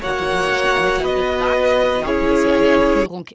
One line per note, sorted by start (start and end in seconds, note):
0.00 1.01 A#3
0.00 2.07 F#4
0.00 1.02 C#5
0.00 1.04 F#5
1.01 2.03 B3
1.01 2.04 B4
1.01 2.06 D#5
2.04 3.06 C#4
2.04 3.06 E4
2.04 3.06 G#4
2.04 3.06 C#5